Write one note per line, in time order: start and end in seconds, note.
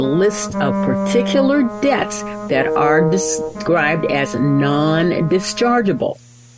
0.00 0.50 G#3
0.52 1.51 G3
1.51 2.50 G#3
2.50 3.50 D#3
3.54 6.04 G#3